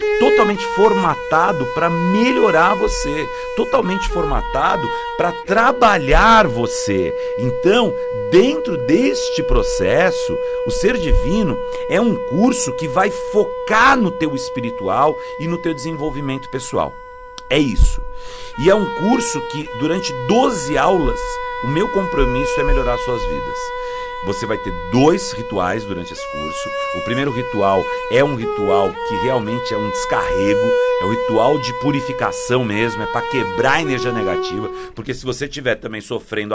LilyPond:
\new Staff \with { instrumentName = "violin" } { \time 4/4 \tempo 4 = 55 gis'8 ais'8 b'2~ b'8 ais'16 gis'16 | ais'4 b'2.~ | b'1~ | b'1~ |
b'4 ais'4 b'2~ | b'1 | cis''4 b'4 gis'8 ais'8 b'4~ | b'2 ais'4 fis'4 | }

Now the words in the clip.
totalmente formatado para melhorar você, totalmente formatado para trabalhar você. Então, dentro deste processo, o Ser Divino é um curso que vai focar no teu espiritual e no teu desenvolvimento pessoal. É isso. E é um curso que, durante 12 aulas, o meu compromisso é melhorar suas vidas. Você vai ter dois rituais durante esse curso. O primeiro ritual é um ritual que realmente é um descarrego, é o um ritual de purificação mesmo, é para quebrar a energia negativa, porque se você estiver também sofrendo